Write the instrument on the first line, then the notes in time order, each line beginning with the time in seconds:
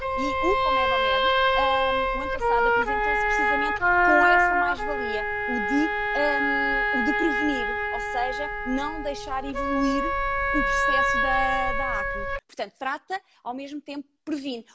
oboe
0.00 C5
2.40 A#4
2.85 G#4
3.80 F4
4.77 G#4
9.53 C#5